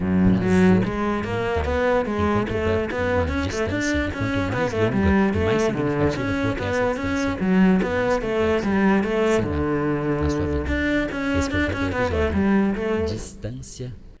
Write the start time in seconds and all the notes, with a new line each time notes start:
0.00 F#2
0.41 F#3
0.84 G#3
1.23 A#3
1.64 B3
2.05 G#3
2.48 A3
2.90 B3
3.27 C#4
3.51 A3
3.69 D4
4.13 C#4
4.52 B3
4.71 A3
4.92 G3
5.33 A3
5.74 D3
6.15 C#4
6.58 B3
6.96 C#4
7.40 F#3
7.82 B3
8.21 A3
8.63 G3
9.03 A3
9.43 D3
10.67 D4
11.11 C#4
11.50 D4
11.72 C#4
11.92 B3
12.11 A3
12.33 G3
12.75 A3